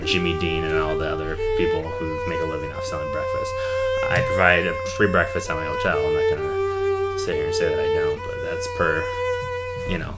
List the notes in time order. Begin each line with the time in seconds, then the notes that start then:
0.02 G4
1.36 A4
1.84 B4
2.73 C5
5.45 B4
5.92 A4
6.37 G4
7.30 A4
8.17 B4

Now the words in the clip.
Jimmy Dean and all the other people who make a living off selling breakfast. I provide a free breakfast at my hotel. I'm not gonna sit here and say that I don't, but that's per, you know,